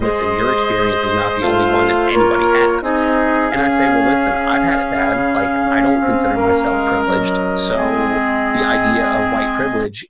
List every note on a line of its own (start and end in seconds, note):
0.00 1.41 G#3
0.00 1.41 G#4
0.00 2.12 C5
0.00 1.40 D#5
1.40 2.11 A3
1.40 2.81 F4
1.40 2.10 F5
2.10 2.81 A#3
2.10 2.83 A#4
2.10 2.81 C#5
2.81 3.52 C4
2.81 3.52 D#4
2.81 6.36 G#4
2.81 3.50 D#5
3.50 7.75 C#4
3.50 4.94 C#4
3.50 7.02 F5
4.94 5.64 C#3
5.64 5.99 C#4
6.00 6.35 C4
6.35 6.70 A#3
6.35 7.76 A#4
6.70 7.06 G#3
7.05 7.77 F#3
7.05 9.86 D#5
7.75 9.86 G#3
7.75 9.86 C4
7.75 9.86 G#4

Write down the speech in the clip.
listen your experience is not the only one that anybody has and i say well listen i've had it bad. Like i don't consider myself privileged. So the idea of white privilege